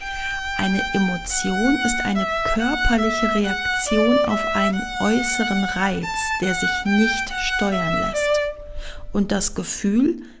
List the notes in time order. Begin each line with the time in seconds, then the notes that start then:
0.00 G5
1.29 F#5
2.15 E5
2.59 F#5
2.98 E5
3.43 F#5
3.86 D5
4.30 E5
4.72 F#5
6.02 A5
6.42 F#5
6.85 G5
7.29 F#5
7.71 E5
8.13 D5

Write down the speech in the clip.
Eine Emotion ist eine körperliche Reaktion auf einen äußeren Reiz, der sich nicht steuern lässt. Und das Gefühl